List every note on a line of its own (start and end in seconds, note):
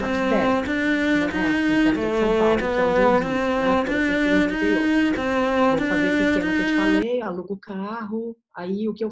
0.00 0.64 C4
0.66 1.29 D4
1.31 1.95 D#4
1.95 2.59 A3
2.60 3.22 B3
3.22 3.86 C4
3.87 4.49 D4
4.49 5.13 D#4
5.16 5.78 C4
5.78 6.41 D4
6.41 7.02 D#4